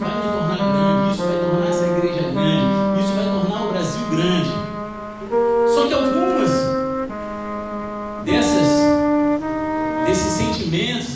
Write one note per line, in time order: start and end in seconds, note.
0.00 0.57 G#3
0.57 1.16 G3
1.17 2.33 F3
2.33 3.51 G3
3.53 5.29 G#3
5.29 5.88 A#3
5.90 7.07 C4
7.08 8.25 G#3
8.25 9.40 D4
9.40 10.57 D#4